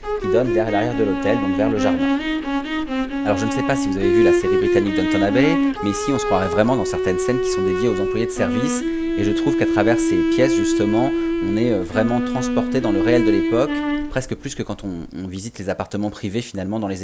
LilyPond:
\new Staff \with { instrumentName = "viola" } { \time 4/4 \tempo 4 = 136 gis'8 fis'8 f'8 dis'8 cis'2 | c'8 cis'8 dis'8 cis'8 dis'8 c'8 cis'4~ | cis'4 f'4 fis'8 f'8 dis'4 | cis'4 gis'2 fis'4~ |
fis'2. b4 | e'1~ | e'2. b4~ | b4 e'2 d'4 | }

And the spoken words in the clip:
qui donne vers l'arrière de l'hôtel, donc vers le jardin. Alors je ne sais pas si vous avez vu la série britannique Downton Abbey, mais ici on se croirait vraiment dans certaines scènes qui sont dédiées aux employés de service, et je trouve qu'à travers ces pièces justement, on est euh, vraiment transporté dans le réel de l'époque, presque plus que quand on, visite les appartements privés finalement dans les